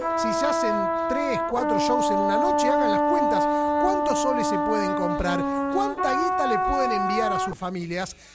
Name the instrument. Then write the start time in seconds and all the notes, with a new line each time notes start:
trombone
0.00 E4
1.58 D4
5.22 C#4
5.97 F#4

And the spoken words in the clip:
Si se hacen 3, 4 shows en una noche, hagan las cuentas. ¿Cuántos soles se pueden comprar? ¿Cuánta guita le pueden enviar a sus familias?